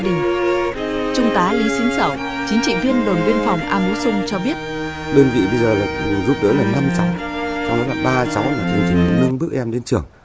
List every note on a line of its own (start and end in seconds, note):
0.00 0.71 A#3
0.00 0.72 F4
0.00 0.73 A#4
0.00 0.74 C#5
0.73 1.42 C4
0.73 1.45 D#4
0.73 2.16 G#4
0.73 1.45 D#5
1.42 2.14 C#4
1.42 2.70 C#4
1.42 2.16 F5
2.14 2.86 A#3
2.14 2.85 A#4
2.14 2.88 G5
2.70 3.59 D#4
2.85 3.58 G#3
2.85 3.56 C5
2.85 4.29 F5
3.59 4.30 A#3
3.59 4.30 D4
3.59 8.60 A#4
4.29 6.44 D#3
4.29 7.17 D#4
4.29 7.15 G5
6.44 6.77 G3
6.77 7.13 F3
7.17 7.85 A#3
7.17 7.86 D4
7.17 7.87 F5
7.85 8.57 D#3
7.85 8.22 D#4
7.85 8.23 G5
8.23 8.59 D4
8.23 8.94 F5
8.58 9.29 F3
8.58 9.31 C4
8.58 9.31 A4
8.94 9.30 D#5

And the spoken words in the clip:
đình. Trung tá Lý Xín Sẩu, chính trị viên đồn biên phòng A Mú Sung cho biết. Đơn vị bây giờ là giúp đỡ là 5 cháu, trong đó là ba cháu là chương trình nâng bước em đến trường